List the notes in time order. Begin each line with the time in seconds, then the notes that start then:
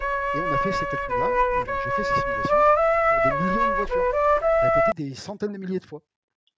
0.00 C#5
1.09 B4
1.66 C#5
2.49 D5
2.75 E5
3.30 C#5
3.89 B4
4.12 D5
4.41 E5